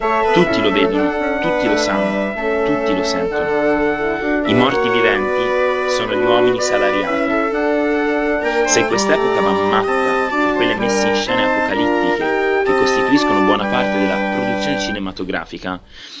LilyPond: <<
  \new Staff \with { instrumentName = "trumpet" } { \time 4/4 \tempo 4 = 128 e''2 fis''2 | e''2. fis''4~ | fis''4. e''8 fis''4 d''4~ | d''4 b'4 d''4 e''4 |
fis''2 g''4 ais''4~ | ais''4 a''2 g''4 | a''4 ais''4 g''4 a''4~ | a''4 g''2. | }
  \new Staff \with { instrumentName = "viola" } { \time 4/4 cis''8 b'8 a'2 b'4~ | b'4 a'2.~ | a'4. b'8 cis''4 b'4~ | b'4 fis'4 b'4. a'8~ |
a'2 ais'8 c''8 d''4~ | d''4 dis''4 d''8 c''8 ais'4 | c''4 ais'2 dis''4 | d''4 b'2. | }
  \new Staff \with { instrumentName = "horn" } { \time 4/4 a'4 e'8 cis'8 d'2~ | d'4 cis'2 d'4~ | d'8 e'8 fis'8 g'8 fis'2~ | fis'4 d'4 fis'4 e'4 |
d'2. g'4~ | g'2 fis'4 d'4 | dis'4 f'4 g'2 | fis'4 d'2. | }
  \new Staff \with { instrumentName = "bassoon" } { \time 4/4 a8 b8 cis'8 a8 d'8 cis'8 b8 a8 | g4 a2 d4~ | d4 d'4 ais4 b4~ | b2. cis'4 |
d'2 ais8 a8 g8 a8 | g4 c'4 d'4 g4 | c'4 d'4 dis'4 c'4 | d'4 g2. | }
>>